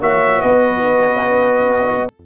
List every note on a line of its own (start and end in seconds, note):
0.00 0.42 A#3
0.00 2.09 F#4
0.00 0.42 C#5
0.00 0.41 E5
0.41 2.09 B3
0.41 2.09 B4
0.41 2.09 D#5